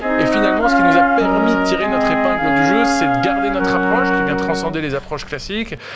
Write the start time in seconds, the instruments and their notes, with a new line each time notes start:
0.00 bassoon C4, clarinet D#4, oboe G#4, flute D#5
0.31 oboe F#4
0.60 bassoon C#4, clarinet C#4, oboe F4, flute F5
1.18 bassoon F#3, oboe A#4, flute D#5
1.80 bassoon G#3, clarinet C4, oboe G#4
2.37 bassoon C#3, clarinet C#4, flute F5
3.57 bassoon F#3, oboe F#4, flute A#4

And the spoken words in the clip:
Et finalement, ce qui nous a permis de tirer notre épingle du jeu, c'est de garder notre approche qui vient transcender les approches classiques